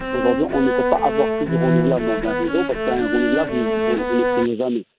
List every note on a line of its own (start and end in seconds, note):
0.00 0.48 C4
0.52 0.97 B3
0.97 1.46 A3
1.47 1.97 E3
1.98 2.23 A3
2.24 2.47 B3
2.47 2.72 C#4
2.73 2.98 A3
2.98 3.47 D4
3.47 3.97 A3
3.97 4.46 B3